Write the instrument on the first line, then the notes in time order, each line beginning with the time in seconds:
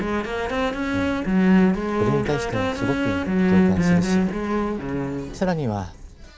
cello
0.00 G#3
0.24 A#3
0.50 C4
0.73 C#4
1.25 F#3
1.74 G#3
2.28 A#3
2.53 C4
2.75 C#4
3.26 F#3
3.77 F3
4.02 F#3
4.32 G#3
4.78 C#3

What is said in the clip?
うん。これに対してすごく共感するし、さらには